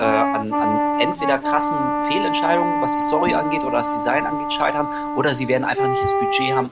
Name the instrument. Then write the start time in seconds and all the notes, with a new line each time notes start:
saxophone
0.00 C#4
0.49 D4
1.15 C#4
1.39 D4
5.73 G4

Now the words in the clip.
an, an entweder krassen Fehlentscheidungen, was die Story angeht oder das Design angeht, scheitern, oder sie werden einfach nicht das Budget haben,